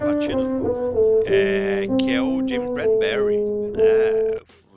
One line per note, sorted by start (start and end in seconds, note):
0.00 0.30 D4
0.32 0.63 C4
0.64 0.94 B3
0.94 1.25 A3
1.28 1.88 G3
1.88 2.50 C4
2.50 2.81 B3
2.81 3.11 A3
3.11 3.73 G#3
3.76 4.38 A3